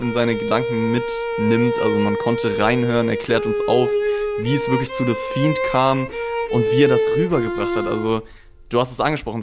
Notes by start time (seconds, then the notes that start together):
0.00 A#4
3.27 G#4
4.44 A#4
4.88 C5
6.11 A#4
6.49 A4
7.33 F4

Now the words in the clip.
in seine Gedanken mitnimmt. Also man konnte reinhören, erklärt uns auf, wie es wirklich zu The Fiend kam und wie er das rübergebracht hat. Also du hast es angesprochen,